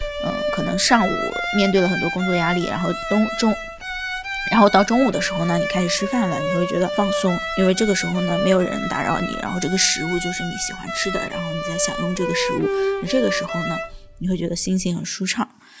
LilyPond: \new Staff \with { instrumentName = "violin" } { \time 4/4 \tempo 4 = 138 d''2 e''4 f''4 | g''4 f''4 e''2~ | e''8. fis''4 g''4 fis''8 e''8 d''16~ | d''4.~ d''16 cis''2 d''16~ |
d''8. e''4 fis''4 d''4 e''16~ | e''4.~ e''16 fis''2~ fis''16~ | fis''4 e''4 d''2 | b'4 g'4 d''4 e''4 | }